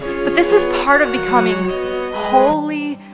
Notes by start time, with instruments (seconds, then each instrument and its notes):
0.00 cello C#4, viola F4, violin G#4 C#5
0.43 cello B3
0.86 cello A#3, viola F#4, violin C#5 F#5
1.27 cello F#3
1.67 cello B3, violin D#5
2.10 cello G#3, viola G#4, violin B4